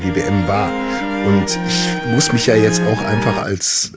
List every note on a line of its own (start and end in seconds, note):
0.00 0.48 A#3
0.00 0.52 D4
0.00 2.46 A#4
0.00 1.48 F5
0.48 0.97 G#3
0.48 1.00 C4
1.00 1.48 G3
1.00 1.48 D4
1.48 1.97 F3
1.48 3.43 D#4
1.48 2.46 G5
1.98 2.45 D#3
2.45 2.93 F3
2.45 2.96 G#4
2.45 3.43 G#5
2.93 3.43 G3
2.93 3.43 A#4